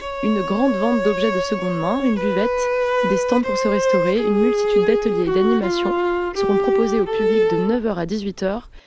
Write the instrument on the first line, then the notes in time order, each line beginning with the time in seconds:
violin
0.00 C#5
2.16 B4
3.43 C5
4.17 G#4
5.26 F#4
5.62 F4
6.34 G4
7.05 A4